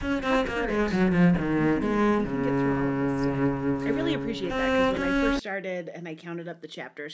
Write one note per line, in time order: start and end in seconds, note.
0.01 0.23 C#4
0.23 0.45 C4
0.47 0.68 A#3
0.68 0.91 G#3
0.92 1.12 F#3
1.12 1.34 F3
1.38 1.80 D#3
1.80 2.24 G#3
2.24 4.49 C#3
4.50 4.95 C4
4.97 5.39 C#4